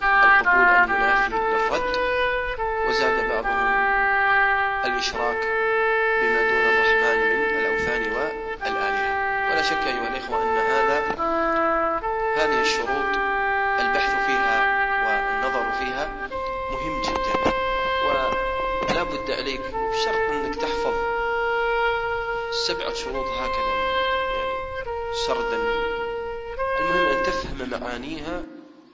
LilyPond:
\new Staff \with { instrumentName = "oboe" } { \time 4/4 \tempo 4 = 70 g'8 f'8 g'8 a'8 b'4 a'4 | g'2 a'2~ | a'2 g'2 | a'4 e'4 a'4 g'4~ |
g'2. c''4~ | c''2. a'4 | ais'2. c''4~ | c''4 ais'2 c''4 | }